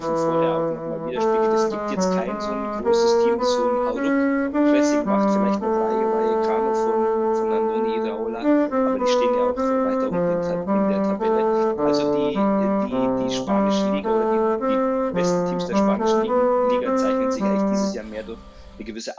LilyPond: \new Staff \with { instrumentName = "bassoon" } { \time 4/4 \tempo 4 = 107 e2 a4 gis8 fis8 | gis4 ais4 b4 cis'4 | d'4 g4 a2~ | a2. d'8 c'8 |
b4 c'4 f4 g4 | a4 d4 g4 c4 | g4 a4 c'4 f4 | g8 a8 b4 c'4 g4 | }